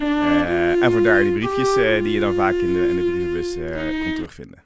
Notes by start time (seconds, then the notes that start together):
0.00 D4
0.48 F4
1.42 G4
1.87 F4
3.76 D#4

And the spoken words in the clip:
Uh, en vandaar die briefjes uh, die je dan vaak in de, in de brievenbus uh, kon terugvinden.